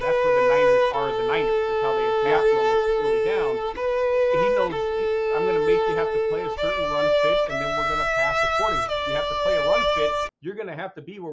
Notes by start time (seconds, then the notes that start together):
0.00 B4
0.92 A4
3.76 B4
4.70 A4
6.57 D5
7.49 E5
8.88 D5